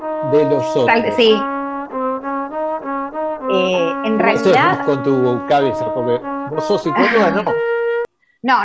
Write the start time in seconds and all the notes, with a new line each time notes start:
0.00 D#4
1.28 C#4
1.91 C4
2.21 C#4
2.50 D#4
2.81 C#4
3.12 D#4
3.40 C4
3.76 C#4
5.59 D#4
6.21 C#4
6.53 D#4
6.85 F4
7.14 C#4
7.47 A#4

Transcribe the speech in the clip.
de los otros? sí, eh, en realidad. con tu cabeza? Porque vos sos psicóloga, ¿no? No,